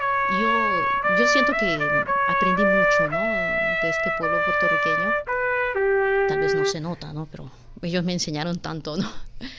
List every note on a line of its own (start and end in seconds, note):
0.00 1.03 C#5
1.03 1.52 D5
1.52 1.78 E5
1.79 2.05 D5
2.06 2.56 C#5
2.56 3.07 D5
3.11 4.21 E5
4.21 5.24 D5
5.27 5.74 B4
5.74 6.77 G4